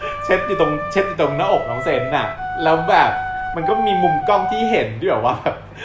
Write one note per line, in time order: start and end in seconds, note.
0.00 1.17 D5
1.18 2.36 E5
2.36 3.56 F#5
3.61 4.21 G5
4.21 4.81 F#5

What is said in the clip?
เช็ดอยู่ตรงเช็ดอยู่ตรงหน้าอกน้องเซ้นต์น่ะแล้วแบบมันก็มีมุมกล้องที่เห็นที่แบบว่าแบบ